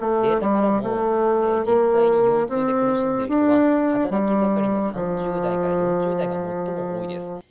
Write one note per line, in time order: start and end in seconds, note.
0.00 0.41 A3
0.41 0.82 G3
0.83 1.65 A3
1.65 2.47 A#3
2.48 3.28 C4
3.28 4.10 D4
4.10 4.92 G3
4.94 7.41 F3